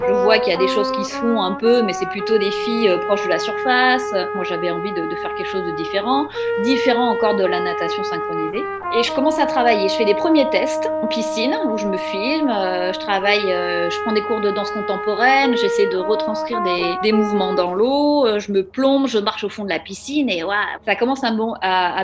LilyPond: \new Staff \with { instrumentName = "trombone" } { \time 4/4 \tempo 4 = 109 b4 c'4 cis'4 fis'4 | gis'1~ | gis'2.~ gis'8 ais'8~ | ais'4. gis'2 g'8 |
f'8 dis'2.~ dis'8~ | dis'1 | gis'1 | ais'4 dis'4 f'8 fis'8 gis'4 | }